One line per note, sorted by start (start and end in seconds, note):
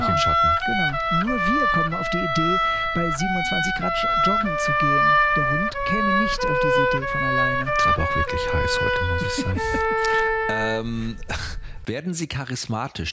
0.00 0.60 E5
0.60 0.92 F#5
0.92 1.24 E5
1.26 1.90 D5
1.91 3.18 E5
3.18 3.81 F#5
3.81 4.44 E5
4.44 5.72 D5
5.73 6.37 C#5
6.37 7.00 B4
7.00 7.64 C#5
7.65 7.97 D5
7.97 8.27 C#5
8.27 9.54 B4
9.56 10.84 A4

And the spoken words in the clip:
mich in Schatten. Genau. Nur wir kommen auf die Idee, bei 27 Grad joggen zu gehen. Der Hund käme nicht auf diese Idee von alleine. Ist aber auch wirklich heiß heute, muss ich sagen. ähm, werden sie charismatisch?